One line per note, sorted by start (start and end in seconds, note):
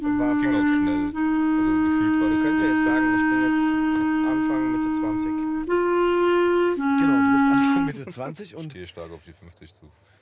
0.00 1.12 D4
1.12 5.64 D#4
5.67 6.76 F4
6.76 7.89 C#4